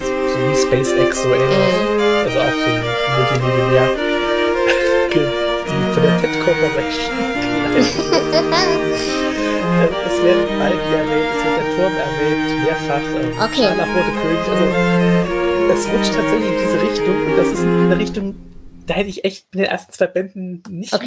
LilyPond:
<<
  \new Staff \with { instrumentName = "violin" } { \time 4/4 \tempo 4 = 106 c''4. d''8 dis''4. f''8 | g''4 f''4 dis''4 d''4 | c''4 d''4 dis''4 fis''4 | f''2 dis''2~ |
dis''4. d''4 dis''4 f''8~ | f''8 g''2. ais''8 | gis''4 dis''4 f''8 dis''8 cis''4 | dis''8 cis''8 c''4 ais'4 gis'4 | }
  \new Staff \with { instrumentName = "violin" } { \time 4/4 g'2 c''4. d''8 | dis''4 d''4 c''4 ais'4~ | ais'8 a'8 ais'2.~ | ais'4. gis'8 g'2~ |
g'8 c''4 ais'2~ ais'8~ | ais'1 | gis'8 ais'8 c''2 ais'4~ | ais'4. gis'4 g'8 f'4 | }
  \new Staff \with { instrumentName = "viola" } { \time 4/4 dis'4. f'8 g'4 gis'4 | ais'4. gis'8 g'4 f'4~ | f'2 ais4 dis'4~ | dis'8 c'8 d'4 ais2 |
dis'4 gis'8 g'16 f'8. dis'4. | d'8 dis'2.~ dis'8~ | dis'4 gis'4 a'4 f'4 | dis'2~ dis'8 cis'8 c'4 | }
  \new Staff \with { instrumentName = "cello" } { \time 4/4 c'2~ c'8 ais8 gis4 | dis'4 ais4 c'4 d'8 dis'8 | f'4 ais4 fis8 f8 dis4 | ais4 ais,4 dis2 |
c'8 gis8 f8 ais8 gis8 g8 dis8 ais8~ | ais8 dis2.~ dis8 | gis4. fis8 f4 ais8 gis8 | g8 dis8 gis4 dis4 f4 | }
>>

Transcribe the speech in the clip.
so wie SpaceX, so ähnlich. Mhm. Also auch so ein Multimillionär, die von der TED Corporation geleitet wird. Äh, es werden Balken erwähnt, es wird der Turm erwähnt, mehrfach. Ähm, okay. Scharlachrote König. Also es rutscht tatsächlich in diese Richtung und das ist eine Richtung, da hätte ich echt mit den ersten zwei Bänden nicht okay.